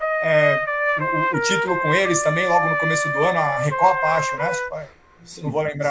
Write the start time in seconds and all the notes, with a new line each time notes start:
0.00 D#5
0.66 D5
1.00 C5
1.33 A#4
1.67 C5
2.03 D5
3.70 C5
4.38 B4